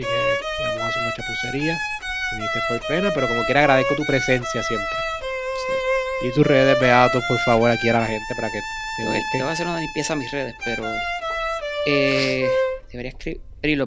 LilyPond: \new Staff \with { instrumentName = "violin" } { \time 4/4 \tempo 4 = 150 cis''4 dis''4 e''4 fis''4 | gis''4 fis''4 e''4 dis''4 | e''4 cis''4 fis''4 e''4~ | e''4 c''2. |
d''4 e''4 f''4 g''4 | a''1~ | a''2~ a''8 g''8 f''4 | e''4 d''2 c''4 | }